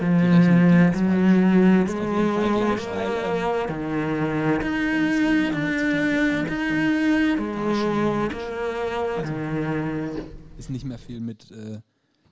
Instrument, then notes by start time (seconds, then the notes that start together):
cello
0.00 F3
0.94 F#3
1.86 G#3
2.77 A#3
3.68 D#3
4.61 D#4
5.53 D4
6.48 D#4
7.38 G#3
8.32 A#3
9.23 D#3